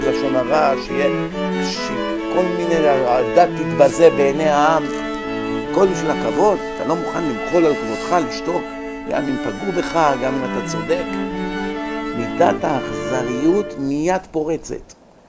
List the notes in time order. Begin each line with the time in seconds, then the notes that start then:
0.00 A3 C#4 E4 A4
0.42 G#3 B3 B4
0.63 F#4
0.86 F#3 E4 G#4 C#5
1.10 E3
1.29 F#3 D4 A4 D5
1.51 C#4 F#5
1.73 G#3 B3 B4 E5
1.94 E4 D5
2.15 A3 A4 C#5
2.59 F#3 F#4 D5
2.84 G#3
3.06 A3 E4 C#5
3.46 E3 B4
3.68 G#4
3.90 A3 A4 C#5
4.10 G3
4.33 F#3 D4 D5
4.55 D3
4.78 A3 E5
5.22 A2 C#4
5.61 D3 D4
5.68 F#5
5.89 E3
6.07 F#3
6.27 D3
6.51 A3 C#4 E5
9.12 D4 F#5
9.58 C#4
9.99 B3 B4
10.20 A3
10.42 G3 E5
10.63 E3
10.87 A3 C#4 A4
11.08 G3
11.29 F#3 D4 F#5
11.53 G3
11.73 A3 E5
12.15 A2 C#4
12.39 G4
12.58 D3 A3 F4 D5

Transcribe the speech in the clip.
לשון הרע, שיהיה... כל מיני... הדת תתבזה בעיני העם. הכל בשביל הכבוד, אתה לא מוכן למחול על כבודך, לשתוק, גם אם פגעו בך, גם אם אתה צודק. מידת האכזריות מיד פורצת.